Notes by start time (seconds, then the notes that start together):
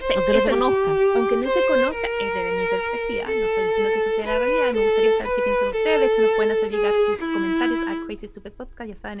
0.00 C5
0.50 G4
1.44 C5
1.90 A#4
3.26 A4
4.25 B4
4.73 A4
5.23 B4
5.72 A4
6.70 G#4
7.20 E4